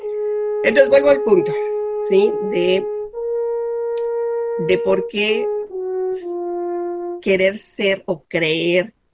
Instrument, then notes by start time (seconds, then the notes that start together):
horn
0.00 G#4
3.13 A#4
5.14 G#4
5.69 F#4
6.20 F4